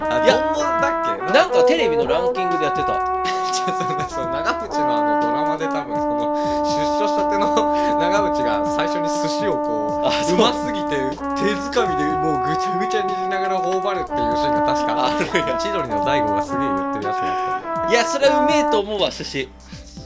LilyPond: \new Staff \with { instrumentName = "trombone" } { \time 4/4 \tempo 4 = 102 dis'4 e'4 fis'8 b8 ais8 b8 | fis'2. e'4 | d'4. cis'8 d'2~ | d'1~ |
d'2. cis'4 | fis'1 | d'2 e'4 d'4 | cis'4 fis'4 e'4 d'4 | }